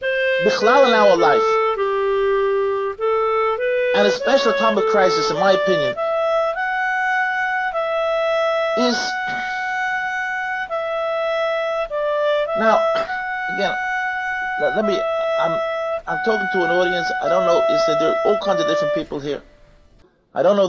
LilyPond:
\new Staff \with { instrumentName = "clarinet" } { \time 4/4 \tempo 4 = 101 c''4 b'4 a'4 g'4~ | g'4 a'4 b'4 cis''4 | a'4 d''4 e''4 fis''4~ | fis''4 e''2 fis''4~ |
fis''2 e''2 | d''4 e''4 fis''2~ | fis''4 e''2 fis''4~ | fis''4 e''2 d''4 | }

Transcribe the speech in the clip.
bichlal in our life, and especially a time of crisis, in my opinion, is now again. Let, let me. I'm I'm talking to an audience. I don't know. Is that there are all kinds of different people here. I don't know.